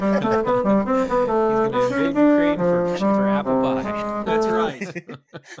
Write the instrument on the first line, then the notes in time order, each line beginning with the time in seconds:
bassoon
0.00 G3
0.22 A3
0.44 B3
0.63 G3
0.84 C4
1.08 B3
1.26 A3
1.72 B3
1.89 C#4
2.14 D4
2.56 F3
2.99 G3
3.43 C3
3.83 G#3
4.25 A3